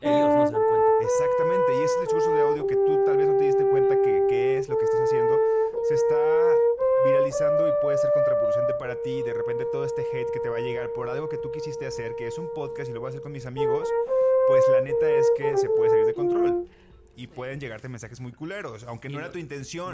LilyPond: \new Staff \with { instrumentName = "horn" } { \time 4/4 \tempo 4 = 115 d'4 a'4 b'2 | a'4 g'2.~ | g'4 a'2 ais'4~ | ais'4 c''4 d''2~ |
d''4 ais'2.~ | ais'1~ | ais'2 a'8 ais'8 c''4~ | c''8 ais'4 a'16 g'16 a'4 f'4 | }